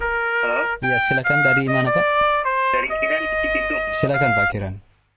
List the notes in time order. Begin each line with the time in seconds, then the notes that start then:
0.00 A#4
0.81 G5
1.23 F5
1.66 D#5
1.85 D5
2.44 C5
2.89 D#5
4.12 F5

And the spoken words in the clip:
Halo. Iya, silakan dari mana, Pak? Dari Kiran di Cipitung. Silakan Pak Kiran.